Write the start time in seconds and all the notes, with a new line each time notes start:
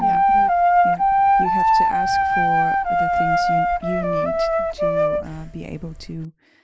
0.00 G5
0.48 F5
0.98 G5
1.44 A5
1.91 G5
2.84 F5
3.81 E5
4.02 D5
4.25 E5
4.77 D5